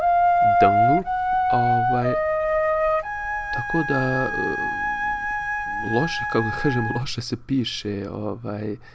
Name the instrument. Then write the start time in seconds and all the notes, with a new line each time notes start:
flute
0.00 F5
1.03 F#5
2.01 D#5
3.02 G#5